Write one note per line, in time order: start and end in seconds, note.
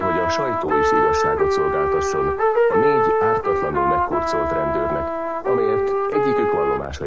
0.00 0.67 E4
0.69 1.37 A4
1.37 2.38 G4
2.38 2.55 A4
2.55 2.72 A#4
2.72 3.40 A4
3.43 3.74 G4
3.74 4.08 F4
4.12 5.44 E4
5.44 6.12 G4
6.12 6.80 G#4